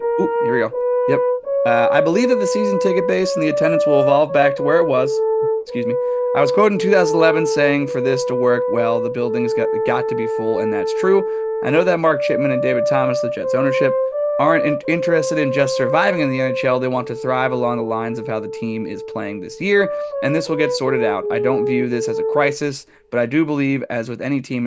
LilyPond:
\new Staff \with { instrumentName = "horn" } { \time 4/4 \tempo 4 = 85 ais'4 b'4 cis''4 b'4~ | b'8 cis''8 d''4 cis''8 b'8 a'4 | b'4. a'4. b'4~ | b'4 a'2.~ |
a'4 d''2 c''4 | d''4 c''2. | a'1 | d''8 cis''8 b'8 a'8 gis'4 a'4 | }